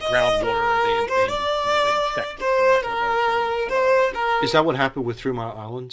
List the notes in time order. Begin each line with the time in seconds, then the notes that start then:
0.00 D#5
0.42 A#4
1.08 C5
1.28 D5
2.40 C5
2.82 A#4
3.68 C5
4.14 A#4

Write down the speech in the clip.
groundwater they they Mhm. you know they infect for lack of a better term uh, Is that what happened with Three Mile Island,